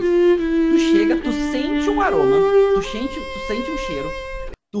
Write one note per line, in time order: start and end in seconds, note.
0.00 0.38 F4
0.38 1.21 E4
1.23 2.04 D4
2.04 2.84 G4
2.84 4.48 C5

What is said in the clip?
isso tu chega, tu sente um aroma, tu sente, tu sente um cheiro, tu